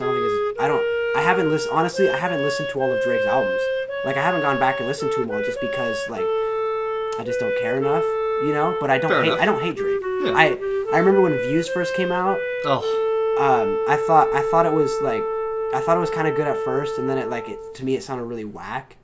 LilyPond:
\new Staff \with { instrumentName = "clarinet" } { \time 4/4 \tempo 4 = 108 gis'4 ais'2~ ais'8 c''8 | cis''4 c''2 cis''4~ | cis''4 a'8 b'8 cis''4 a'4~ | a'4 b'4 a'2 |
b'4 a'8 g'8 fis'4 g'8 a'8 | b'4 c''4 b'4 a'4~ | a'1~ | a'1 | }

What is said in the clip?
I don't think it's. I don't. I haven't listened. Honestly, I haven't listened to all of Drake's albums. Like I haven't gone back and listened to them all just because like I just don't care enough. You know. But I don't Fair hate. enough. I don't hate Drake. Yeah. I I remember when Views first came out. Oh, Um, I thought I thought it was like I thought it was kind of good at first, and then it like it to me it sounded really whack.